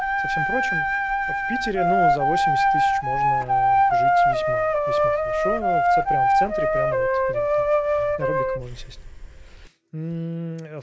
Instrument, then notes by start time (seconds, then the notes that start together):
flute
0.00 G5
1.74 F5
2.18 G5
3.00 G#5
3.47 G5
3.90 F5
4.32 D#5
4.74 D5
5.16 D#5
5.60 F5
6.05 G5
6.48 D#5
6.91 C5
7.33 D5
8.19 C5